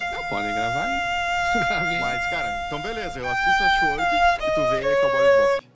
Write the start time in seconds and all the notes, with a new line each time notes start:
0.00 F5
3.22 G5
3.97 F5
4.40 D#5
4.82 C#5